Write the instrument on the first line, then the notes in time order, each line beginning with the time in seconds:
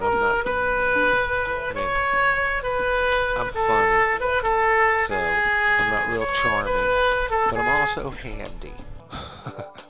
oboe
0.00 A#4
0.44 B4
1.74 C#5
2.62 B4
3.54 A4
4.20 B4
4.42 A4
5.09 G#4
6.19 C#5
6.65 B4
7.30 A4
7.55 G#4